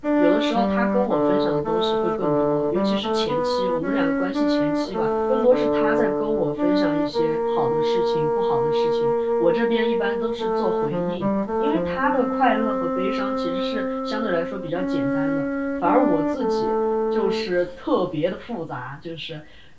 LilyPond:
\new Staff \with { instrumentName = "bassoon" } { \time 4/4 \tempo 4 = 110 d'4 g4 d4 a4 | d4 g8 a8 b4 cis'4 | d'4 a4 d2 | d'4 ais2.~ |
ais2. a4 | f8 g8 a8 f8 c'2~ | c'2. cis'4~ | cis'4 d'4 a2 | }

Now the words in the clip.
有的时候他跟我分享的东西会更多，尤其是前期，我们两个关系前期吧，更多是他在跟我分享一些好的事情、不好的事情，我这边一般都是做回应。因为他的快乐和悲伤其实是相对来说比较简单的，反而我自己就是特别的复杂，就是，